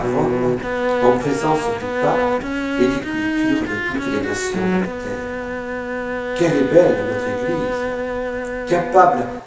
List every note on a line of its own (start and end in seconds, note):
0.00 0.58 B2
0.62 1.20 B3
1.20 1.80 A#3
1.80 2.41 B3
2.41 3.02 C#4
3.03 3.64 D#4
3.66 3.97 F4
3.98 4.23 C#4
4.23 4.54 F#4
4.54 4.84 F#3
4.85 9.39 B3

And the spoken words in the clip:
Rome en présence du pape et des cultures de toutes les nations de la terre. Quelle est belle notre Église, capable